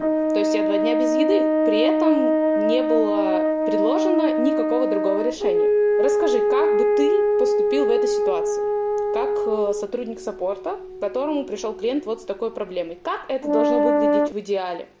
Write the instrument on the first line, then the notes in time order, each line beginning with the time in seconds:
horn
0.00 D#4
5.40 G#4
9.86 F#4
13.42 D4